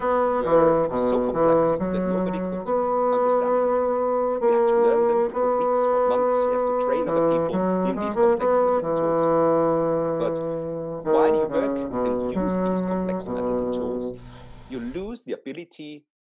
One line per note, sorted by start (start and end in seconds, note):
0.00 0.43 B3
0.44 0.88 E3
0.89 1.33 B2
1.33 1.77 E3
1.78 2.64 F#3
2.64 4.40 B3
4.40 5.28 A#3
5.33 7.05 B3
7.05 7.50 E3
7.51 7.95 F#3
7.95 8.15 G#3
8.15 8.37 A#3
8.38 8.81 B3
8.81 11.02 E3
11.04 11.48 D#3
11.48 11.89 C#3
11.89 12.33 B2
12.34 13.22 F#3
13.24 14.13 B2